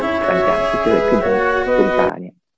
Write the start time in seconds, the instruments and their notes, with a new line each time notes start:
0.00 tuba C#4, cello E4, flute C#5, clarinet E5
0.24 cello F#4
0.46 cello G#4
0.88 tuba G#3, flute B4
1.21 tuba A#3, cello F#4, flute C#5
1.31 clarinet F#5
1.65 tuba B3, flute B4, clarinet D#5